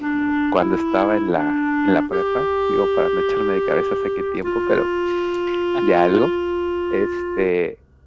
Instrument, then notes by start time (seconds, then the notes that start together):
clarinet
0.00 D4
0.58 E4
1.34 D4
2.09 G4
4.42 F4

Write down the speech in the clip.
cuando estaba en la, en la prepa, digo, para no echarme de cabeza hace qué tiempo, pero ya algo, este,